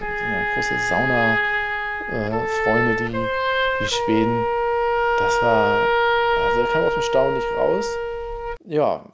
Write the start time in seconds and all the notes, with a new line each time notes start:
0.00 G#4
2.31 A4
3.13 C5
3.91 A#4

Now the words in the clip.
sind ja große Sauna-Freunde, äh, die, die Schweden. Das war, also er kam aus dem Staunen nicht raus. Ja,